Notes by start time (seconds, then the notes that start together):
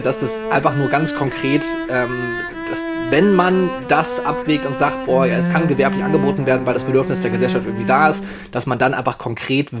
0.00 A3
0.62 D4
1.29 E4
1.88 F4
2.52 E4
3.17 D4
3.50 C4
3.82 B3
4.45 C4
5.08 F3
5.74 G3
6.37 C3
7.00 F#3
7.64 G3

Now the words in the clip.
dass das einfach nur ganz konkret, ähm, dass wenn man das abwägt und sagt, boah, ja, es kann gewerblich angeboten werden, weil das Bedürfnis der Gesellschaft irgendwie da ist, dass man dann einfach konkret